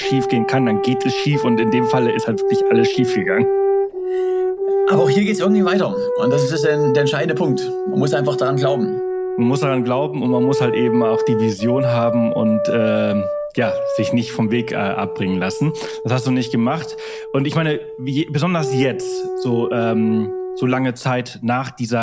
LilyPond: \new Staff \with { instrumentName = "horn" } { \time 4/4 \tempo 4 = 92 g'2 a'4. g'8~ | g'8 fis'8 g'4 fis'4 g'4 | fis'4 b'4 a'4 fis'4~ | fis'2.~ fis'8. a'16~ |
a'4.~ a'16 d''2~ d''16~ | d''8. cis''4 a'2~ a'16~ | a'1~ | a'8 g'8 fis'2. | }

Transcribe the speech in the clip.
schief gehen kann, dann geht es schief und in dem Falle ist halt wirklich alles schief gegangen. Aber auch hier geht es irgendwie weiter. Und das ist der, der entscheidende Punkt. Man muss einfach daran glauben man muss daran glauben und man muss halt eben auch die Vision haben und äh, ja, sich nicht vom Weg äh, abbringen lassen. Das hast du nicht gemacht. Und ich meine, wie, besonders jetzt, so ähm, so lange Zeit nach dieser